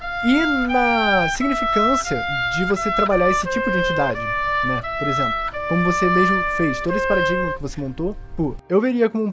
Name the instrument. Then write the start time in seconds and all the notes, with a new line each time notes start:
oboe
0.00 F5
0.68 G5
1.40 E5
2.04 F5
2.75 E5
3.10 D5
3.45 C5
4.13 D5
4.82 E5
5.52 D5
6.88 C5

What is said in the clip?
e na significância de você trabalhar esse tipo de entidade, né? Por exemplo, como você mesmo fez, todo esse paradigma que você montou, pô, eu veria como um